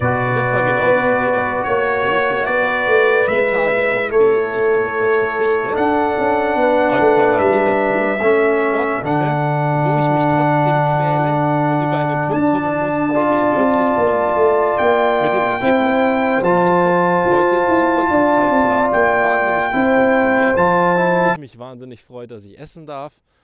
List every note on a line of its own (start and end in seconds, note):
0.00 0.82 B2
0.00 3.27 F#4
0.00 1.64 B4
0.00 1.63 D5
0.82 1.65 B3
1.63 2.47 A#3
1.63 2.45 C#5
1.63 2.46 C#5
2.45 2.87 B3
2.45 4.10 B4
2.45 3.27 D5
2.87 3.28 A3
3.27 4.10 G#3
3.27 5.72 E4
3.27 4.10 E5
4.10 5.75 A3
4.10 6.57 A4
4.10 5.75 C#5
5.72 8.18 D4
5.72 6.17 D4
5.72 7.38 F#5
6.18 6.55 C#4
6.55 6.96 B3
6.55 8.24 B4
6.99 7.39 A3
7.38 8.20 G3
7.38 9.02 E5
8.20 9.02 A3
8.20 9.02 C#4
8.20 13.12 A4
9.02 12.31 D3
9.02 13.13 D4
9.02 12.32 F#5
12.32 13.55 D4
12.32 14.78 A5
13.12 15.60 F4
13.12 15.59 D5
13.55 13.96 C4
13.97 14.35 A#3
14.35 14.76 A3
14.78 15.61 A#3
14.78 16.42 G5
15.60 16.41 C4
15.60 16.42 E4
15.60 18.09 C5
16.41 17.23 F3
16.41 19.72 F4
16.41 18.90 A5
17.25 17.66 F4
17.68 18.09 E4
18.09 18.50 D4
18.09 19.73 D5
18.50 18.91 C4
18.92 19.73 A#3
18.92 20.56 G5
19.72 20.55 C4
19.72 20.54 E4
19.72 21.36 C5
20.55 21.36 F3
20.55 20.96 F4
20.55 21.36 A5
20.96 21.36 E4